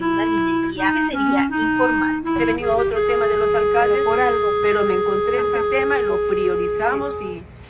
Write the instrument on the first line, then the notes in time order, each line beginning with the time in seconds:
clarinet
0.00 E4
0.75 D#4
1.11 C#4
1.49 D#4
2.22 E4
2.59 G#4
2.76 G4
2.93 G#4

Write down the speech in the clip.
una minería que sería informal. He venido a otro tema de los alcaldes, pero, por algo, pero me encontré este tema, lo priorizamos y